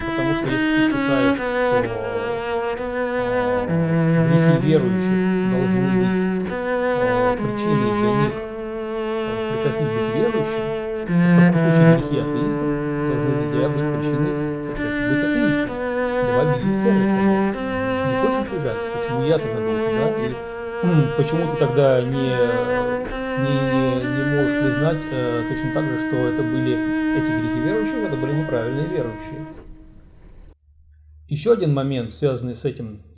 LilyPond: \new Staff \with { instrumentName = "cello" } { \time 4/4 \tempo 4 = 65 e'8 dis'8 cis'8 b8 ais4 b4 | e4 fis2 b4 | gis4 a2. | f8 e8 d2. |
d'4 b4 g4 c'4 | ais4 a4 ais2 | b4 c'4 d'4 dis'4~ | dis'1 | }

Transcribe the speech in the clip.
Потому что если ты считаешь, что а, грехи верующих должны быть а, причиной для них а, прекратить быть верующим, то в таком случае грехи атеистов должны для тебя быть причиной прекратить быть атеистом. Давай беги в церковь тогда. Ну, да. Не хочешь бежать? Почему я тогда должен, да? Или почему ты тогда не, не, не, не можешь признать э, точно так же, что это были эти грехи верующих, это были неправильные верующие? Еще один момент, связанный с этим